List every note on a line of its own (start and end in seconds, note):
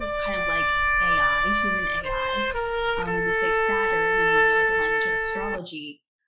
0.00 2.03 D5
2.04 2.54 C5
2.54 3.05 A#4
3.06 5.58 A4